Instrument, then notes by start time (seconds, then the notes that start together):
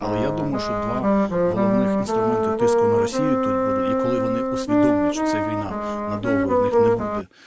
bassoon
0.01 G#2
0.52 G#3
1.01 G3
1.29 F3
1.54 G3
2.06 A3
2.57 A#3
3.11 C4
4.66 D4
5.14 D#4
5.69 G#3
6.22 C#4
6.47 B3
6.71 A#3
6.98 G#3